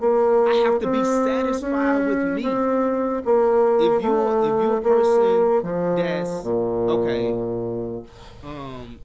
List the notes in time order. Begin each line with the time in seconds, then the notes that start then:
0.00 A#3
0.82 C4
1.60 C#4
2.42 C4
3.24 A#3
4.01 A3
4.83 A#3
5.62 F3
6.42 A#2